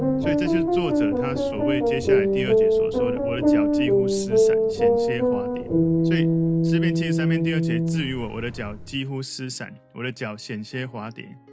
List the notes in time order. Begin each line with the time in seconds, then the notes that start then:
0.00 C4
0.23 D4
0.45 E4
0.67 F4
0.89 D4
1.11 B3
1.35 C#4
1.59 D4
1.80 A#3
2.06 G3
2.47 A3
2.93 B3
3.15 C#4
3.42 D4
3.86 G3
4.30 A3
4.78 A#3
5.19 B3
5.70 E3